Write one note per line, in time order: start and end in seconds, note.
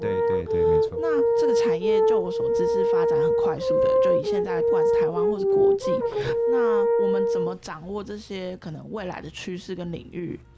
0.00 0.44 A#4
0.46 0.91 A4
0.92 1.80 A#4
1.80 2.24 A4
2.24 3.57 A#4
3.58 4.23 C5
4.23 4.45 G#4
4.46 5.13 A#4
5.13 5.35 G#4
5.35 5.80 G4
5.80 6.00 C5
6.00 6.11 A#4
6.12 6.23 G#4
6.25 7.58 A#4